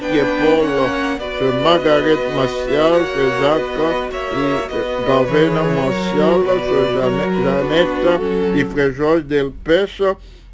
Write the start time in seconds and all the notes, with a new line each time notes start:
0.00 B3 D4 B4 G5
0.57 A#3 C#4 C#5 F#5
1.18 B3 F#4 B4 D5
1.77 D#5
2.67 E5
2.92 A#3 C#5 F#5
3.51 B3 B4 D#5
4.11 A#3 C#5 E5
4.68 B3 B4 D#5
5.25 E3 G#4 C#5
5.83 F#3 F#4 A#4
6.41 B2 B4 D5
7.00 F#3 A#4 C#5
7.33 B4
7.58 B3 D4 F#4
8.16 F#3 C#4 A4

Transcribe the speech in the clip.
Pierre-Paul, sœur Margaret Martial, frère Jacques et euh, Gaven Martial, sœur Jeanne- Jeannette et frère Georges Delpech,